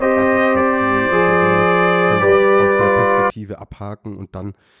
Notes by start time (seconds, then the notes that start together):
0.00 C4 G4 C5 D#5
0.56 D5
1.10 F3 G#4
2.19 G3 G4 B4
2.78 F4